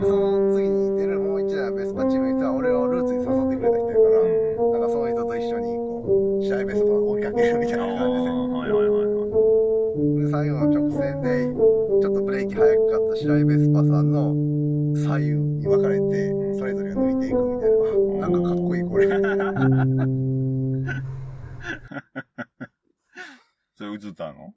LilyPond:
\new Staff \with { instrumentName = "tuba" } { \time 4/4 \tempo 4 = 92 g2. c'4 | b4 c'8 ais8 a4 ais4~ | ais4~ ais16 g4 gis4 ais8.~ | ais16 b4 gis4 a4 d8.~ |
d16 d'8 cis'8 b8 a8 g4 a8.~ | a16 d2.~ d8. | g2 c'8 b8 a8 g8 | f4 g4 c2 | }